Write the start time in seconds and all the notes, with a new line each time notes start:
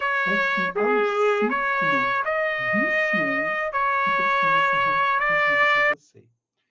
0.00 C#5
0.75 G#4
1.49 C#5
2.25 D#5
3.72 C#5
5.19 D5